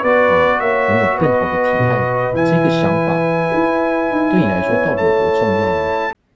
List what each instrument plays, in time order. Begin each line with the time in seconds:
0.00 tuba B3, trombone F#4, horn B4, trumpet D5
0.59 tuba A#3, horn C#5, trumpet E5
1.15 tuba B3, horn B4
1.22 trumpet D#5
1.78 tuba B2
2.33 tuba E3, trombone E4, trumpet G#5
3.53 tuba E4
4.11 tuba D#4
4.37 tuba C#4, horn C#5
4.69 tuba B3
4.97 tuba A3, trumpet A5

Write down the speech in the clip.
哦拥有更好的体态，这个想法对你来说到底有多重要呢？